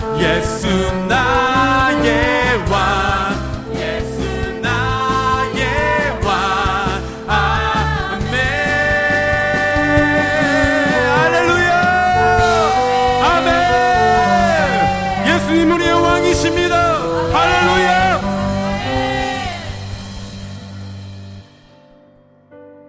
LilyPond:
\new Staff \with { instrumentName = "bassoon" } { \time 4/4 \tempo 4 = 99 a4 fis4 b8 cis'8 d'4 | gis2 a2~ | a1~ | a1 |
d'4 cis'4 b4 gis4 | a4 b4 c'8 b8 a8 g8 | fis4 g4 d2 | e4 fis4 g4 c4 | }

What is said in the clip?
예수 나의